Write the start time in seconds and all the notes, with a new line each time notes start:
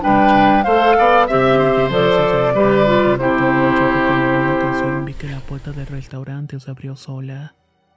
0.00 G3 D4 B4 G5
0.63 A3 A4 C5 F5
0.98 B3 D5
1.27 C4 G4 E5
1.58 C5
1.89 F3 A4 D5
2.53 G3 G4 B4
2.86 F4
3.17 C3 E4 G4 C5